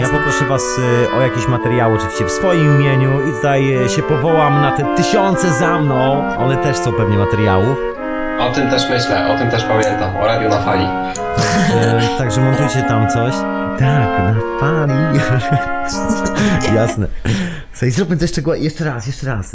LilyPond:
<<
  \new Staff \with { instrumentName = "flute" } { \time 4/4 \tempo 4 = 113 d''2. cis''4 | d''1 | g''4 f''4 c''4 f''4~ | f''4 cis''2 dis''4 |
f''2 fis''4 f''4 | fis''4 f''4 fis''4 dis''4 | f''4 dis''4 f''4 cis''4 | dis''4 f''4 dis''2 | }
  \new Staff \with { instrumentName = "oboe" } { \time 4/4 a'4 b'2 a'4~ | a'2. b'8 c''8 | d''4 c''4 g'4 c''8 ais'8 | a'4 ais'2 gis'4~ |
gis'1 | ais'4 b'4 ais'4 gis'4~ | gis'4 ais'4 c''4 ais'4 | gis'8 fis'8 f'4 ais'4 gis'4 | }
  \new Staff \with { instrumentName = "clarinet" } { \time 4/4 fis'2 e'2 | fis'2. g'4 | d'8 e'8 f'4 e'8 d'8 c'4 | f'2 fis'4 dis'4 |
cis'2 dis'4 cis'4~ | cis'4 gis'4 cis'4 dis'4 | cis'2 c'4 f'4 | dis'4 cis'2 c'4 | }
  \new Staff \with { instrumentName = "bassoon" } { \time 4/4 d'8 cis'8 b8 a8 gis4 a4 | d2. g8 a8 | b8 c'8 d'4 c'8 ais8 a8 g8 | f4 ais2 c'4 |
cis'2 c'4 cis'4 | fis4 gis4 ais4 c'4 | cis'4 g4 a4 ais4 | c'4 cis'4 g4 gis4 | }
>>